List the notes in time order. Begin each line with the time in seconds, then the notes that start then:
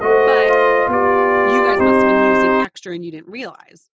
0.00 A3 F#4 C5 D#5
0.47 F4
0.87 B3 G4 D5
1.77 C4 D#4 C5